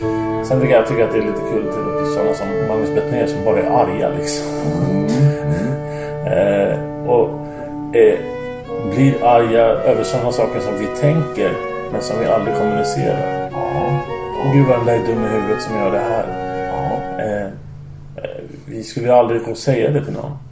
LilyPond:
<<
  \new Staff \with { instrumentName = "flute" } { \time 4/4 \tempo 4 = 111 cis''2. d''4 | e''4 fis''2.~ | fis''1~ | fis''1~ |
fis''2 e''4 dis''4~ | dis''4 cis''4 dis''4 f''4 | fis''4 gis''4 ais''2 | gis''2 fis''2 | }
  \new Staff \with { instrumentName = "viola" } { \time 4/4 e'4 a'2.~ | a'1~ | a'1~ | a'2. b'4 |
cis''2 ais'4 b'4~ | b'4 cis''4 b'2 | ais'4 cis''4. b'8 cis''8 ais'8 | dis''4 cis''8 b'8 ais'2 | }
  \new Staff \with { instrumentName = "horn" } { \time 4/4 a4 e'2 d'4~ | d'8 cis'8 d'2.~ | d'1~ | d'1 |
cis'2 fis'2~ | fis'2. gis'4 | cis'4 f'4 fis'2~ | fis'4 f'4 cis'2 | }
  \new Staff \with { instrumentName = "tuba" } { \time 4/4 a,4 a4 g4 fis8 d8 | a4 d2.~ | d1~ | d2 d'4 b4 |
ais2 fis4 b4~ | b4 ais4 b8 ais8 gis4 | fis4 cis'8 b8 ais8 gis8 fis4 | b4 cis'4 fis2 | }
>>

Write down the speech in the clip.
Sen tycker jag, tycker att det är lite kul att titta på sådana som Magnus Bettner som bara är arga liksom. eh, och eh, blir arga över sådana saker som vi tänker men som vi aldrig kommunicerar. Ja. Gud vad den där är dum i huvudet som gör det här. Ja. Eh, eh, vi skulle aldrig gå och säga det till någon.